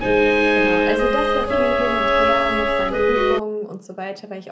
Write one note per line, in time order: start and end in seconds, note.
0.00 1.49 G#3
0.00 0.97 D#4
0.00 1.46 C5
0.00 0.97 G#5
0.98 3.15 G#4
0.98 1.46 D#5
1.46 2.93 C#4
1.46 2.90 C#5
1.46 2.92 E5
2.90 3.39 G#3
2.90 3.39 B4
2.90 3.39 D#5
3.15 3.39 F#4